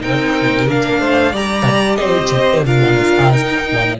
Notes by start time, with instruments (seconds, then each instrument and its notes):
0.00 cello C4, viola D#4, violin A#4 G5
0.66 cello A#3, viola D4, violin F5
0.99 cello A3, violin C5
1.31 cello G3, viola G4, violin D5 A#5
1.95 cello C4, violin C5 D#5
2.65 cello D4, viola F4, violin A#4 F5
3.31 viola D#4, cello D#4, violin G5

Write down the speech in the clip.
not created for. But each and every one of us want to